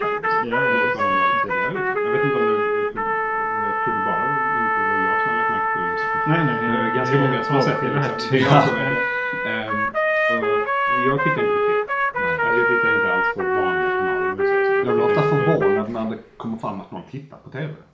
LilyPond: \new Staff \with { instrumentName = "trumpet" } { \time 4/4 \tempo 4 = 121 gis'8 a'8 b'4 cis''4 b'8 fis'8 | gis'2 a'2~ | a'1~ | a'1~ |
a'4 b'2~ b'8 cis''8 | dis''4 gis'8 cis''4 c''8 gis'4 | cis''8 b'8 ais'2 fis'4~ | fis'4 g'4 gis'4. g'8 | }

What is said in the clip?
aggressiva Ja, ja, mot vad de varit tidigare. Liksom. Jag vet inte om det, för, jag trodde bara inte var jag som hade lagt märke till det. Liksom. Nej, nej. Det är ganska det många som har sett det. Liksom. Det är avskyvärt. ja. Ehm, och jag tittar inte på TV. Nej. Alltså, jag tittar inte alls på vanliga kanaler om vi säger så. Jag blir tittar ofta på- förvånad när det kommer fram att någon tittar på TV.